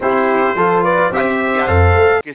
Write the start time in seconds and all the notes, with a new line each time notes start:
0.00 C4 E4 G4 C5
0.54 F3 F4 A4
0.82 B4 D5
1.08 C4 G4 C5 E5
1.67 F2 A4 F5
1.94 A3